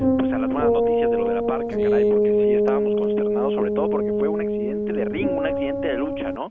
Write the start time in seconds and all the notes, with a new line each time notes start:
0.00 C4
0.59 A#3
1.70 G#3
5.21 C#4